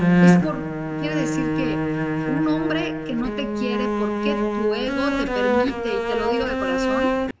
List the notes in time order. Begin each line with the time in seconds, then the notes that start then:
0.00 F3
0.40 D#3
3.25 G#3
4.87 C#4
5.26 B3
5.68 A#3
6.47 C4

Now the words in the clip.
Es por, quiere decir que un hombre que no te quiere porque tu ego te permite, y te lo digo de corazón,